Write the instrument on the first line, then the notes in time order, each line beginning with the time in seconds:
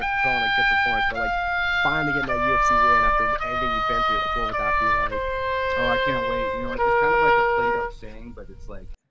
oboe
0.00 G5
1.14 F5
2.27 D5
3.39 D#5
4.52 D5
5.10 C5
6.78 A#4